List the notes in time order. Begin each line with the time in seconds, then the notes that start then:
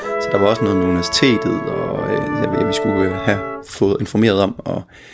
0.00 G#3 E4 B4 E5
0.55 A3 A4 C#5
1.68 G3
1.94 F#3 D4 D5
2.23 D3
2.51 A3 E5
3.09 C#4
3.37 G4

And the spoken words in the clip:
så der var også noget med universitetet, og øh, jeg, vi skulle øh, have fået informeret om, og